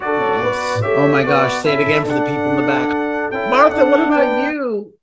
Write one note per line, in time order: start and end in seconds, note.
0.00 0.18 D4
0.00 0.82 F#4
0.00 0.42 A4
0.00 0.81 D5
0.18 0.38 C#4
0.42 0.83 B3
0.42 0.81 B4
0.81 1.25 A3
0.81 1.24 G4
0.81 1.22 C#5
0.81 1.22 E5
1.22 1.67 B3
1.22 1.65 F#4
1.22 1.65 B4
1.22 1.63 D5
1.65 2.03 C#4
1.65 2.06 E4
1.65 4.13 A4
1.65 2.06 E5
2.03 3.27 D4
2.03 3.31 F#5
2.10 3.33 D4
3.31 3.72 C#4
3.31 3.73 E4
3.31 3.70 G5
3.70 4.53 D4
3.70 4.14 D4
3.70 4.10 F#5
4.10 4.53 B3
4.10 4.53 B4
4.10 4.52 G5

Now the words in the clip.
Yes. Oh my gosh. Say it again for the people in the back. Martha, what about you?